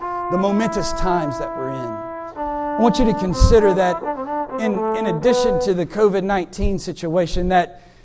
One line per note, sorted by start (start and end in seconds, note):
0.00 0.47 F4
0.47 2.35 E4
2.35 3.29 D4
3.32 3.55 C4
3.58 3.78 D4
3.78 4.01 E4
4.04 4.15 D4
4.15 4.25 C4
4.25 4.48 D4
4.50 4.60 C4
4.60 4.72 B3
4.74 5.21 A3
5.23 5.70 B3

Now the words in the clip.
the momentous times that we're in. I want you to consider that in, in addition to the COVID 19 situation that